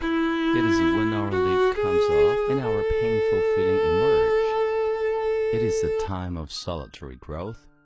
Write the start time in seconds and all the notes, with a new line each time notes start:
0.01 E4
1.31 F#4
1.75 G#4
2.61 A4